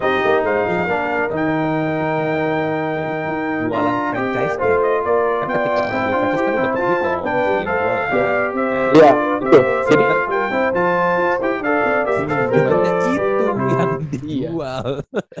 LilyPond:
<<
  \new Staff \with { instrumentName = "trumpet" } { \time 4/4 \tempo 4 = 137 dis''4 f''2 g''4~ | g''1~ | g''8 ais''4 g''4 f''8 dis''8 d''8~ | d''8 g''2. a''8~ |
a''8 g''4 f''2 e''8~ | e''8 d''4 e''4 f''4 g''8~ | g''8 a''4. g''8 f''4 e''8 | f''8 g''8 d''2 c''4 | }
  \new Staff \with { instrumentName = "horn" } { \time 4/4 g'4 c''8 gis'8 ais'2~ | ais'1~ | ais'4. dis''8 d''8 c''4 ais'8~ | ais'8 d''4 c''2~ c''8~ |
c''8 b'4 c''4 d''4 c''8~ | c''8 a'8 b'8 c''2 ais'8 | c''2~ c''8 d''4. | c''2 b'4 g'4 | }
  \new Staff \with { instrumentName = "trombone" } { \time 4/4 dis'2 d'4 dis'4~ | dis'1~ | dis'8 f'4 g'4 f'4.~ | f'4. e'8 f'8 g'8 e'8 f'8 |
e'8 d'4 a'4 g'4.~ | g'8 f'4 g'4 f'4. | e'8 f'4. g'8 a'4 g'8 | a'8 ais'8 a'4 g'8. f'16 e'4 | }
  \new Staff \with { instrumentName = "tuba" } { \time 4/4 c'8 ais8 gis8 f8 ais4 dis4~ | dis2.~ dis8 dis'8~ | dis'8 d'4 c'8 ais8 a4 ais8~ | ais8 b4 c'8 d'8 e'8 c'8 f'8~ |
f'8 b8 g8 a4 b4 c'8~ | c'8 d'4 c'8 ais8 a4 g8 | c'8 f4 f'8 e'8 d'8 c'8 ais8 | a8 g8 f4 g4 c4 | }
>>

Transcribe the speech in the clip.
berusaha untuk didapatkan profitnya adalah ya itu jualan franchise-nya. Kan ketika orang beli franchise kan lu dapat duit dong si yang jual kan. Nah, Iya, itu. Jadi sebenarnya emang Hmm, gimana? sebenarnya itu yang dijual.